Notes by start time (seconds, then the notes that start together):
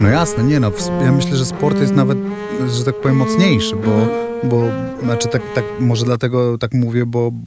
0.02 G#3
0.78 F3
1.56 G3
2.29 G#3
3.07 A3
3.85 A#3
4.60 C4
5.03 A#3
5.38 G#3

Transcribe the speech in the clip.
No jasne, nie no, ja myślę, że sport jest nawet, że tak powiem, mocniejszy, bo, Mhm. bo znaczy tak, tak, może dlatego tak mówię, bo,